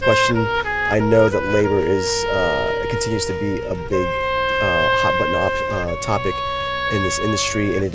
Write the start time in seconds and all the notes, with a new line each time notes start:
0.01 C5
0.34 A#4
0.63 G#4
0.98 A#4
1.31 B4
1.63 A#4
3.91 C5
5.87 C#5